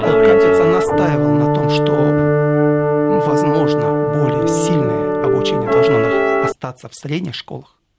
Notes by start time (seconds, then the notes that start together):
0.00 A3 C#4 A4 E5
0.88 D3 D4 F#5
4.36 E3
4.78 F#3
5.21 G3
5.65 A3 C#4 E5
6.09 G4